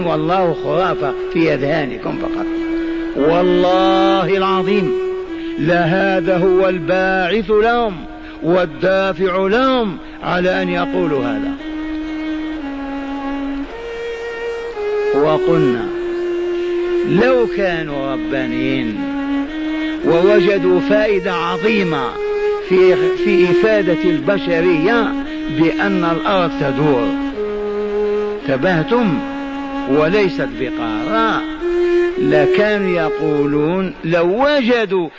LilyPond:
\new Staff \with { instrumentName = "viola" } { \time 4/4 \tempo 4 = 57 fis'2 e'4 d'8 e'8 | fis'4 e'2 dis'4~ | dis'2 cis'4 dis'4 | cis'4 ais'4 gis'8 fis'8 f'4~ |
f'4 dis'4 cis'8 dis'8 f'8 cis'8 | ais'4 gis'8 fis'8 f'8 dis'8 cis'4 | dis'4 cis'4 gis4 cis'4~ | cis'4 dis'4 f'8 fis'8 gis'4 | }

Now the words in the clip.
والله خرافة في أذهانكم فقط. والله العظيم لهذا هو الباعث لهم والدافع لهم على أن يقولوا هذا. وقلنا لو كانوا ربانيين ووجدوا فائدة عظيمة في في إفادة البشرية بأن الأرض تدور. تبهتم وليست بقارة. لكانوا يقولون لو وجدوا